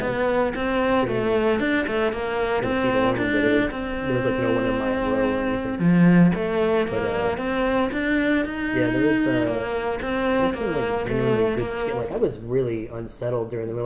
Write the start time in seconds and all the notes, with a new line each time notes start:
0.00 B3
0.55 C4
1.07 A3
1.59 D4
1.87 A3
2.12 A#3
2.63 C4
3.17 D4
3.70 C4
5.79 F3
6.34 A3
6.87 A#3
7.37 C4
7.92 D4
8.45 D#4
9.47 A#3
10.02 C4
10.54 A#3
11.08 A3
11.58 A#3